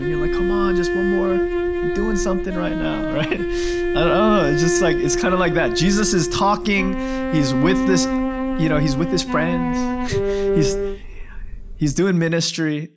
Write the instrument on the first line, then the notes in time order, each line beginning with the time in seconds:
viola
0.00 F4
2.49 D#4
3.37 F4
6.74 C4
9.27 B3
10.10 G3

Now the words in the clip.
And you're like, come on, just one more, Doing something right now, right? I don't, know. It's just like, it's kind of like that. Jesus is talking. He's with this, you know, he's with his friends. he's, he's doing ministry.